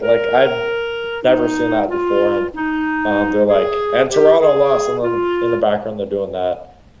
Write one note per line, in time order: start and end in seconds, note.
0.00 1.23 A#4
1.23 1.86 D#4
1.87 2.50 F4
2.53 3.46 D#4
3.46 4.09 G#4
4.09 4.38 G4
4.38 5.01 G#4
5.01 5.63 F4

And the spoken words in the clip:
Like I've never seen that before, and um, they're like, and Toronto lost, and then in the background they're doing that.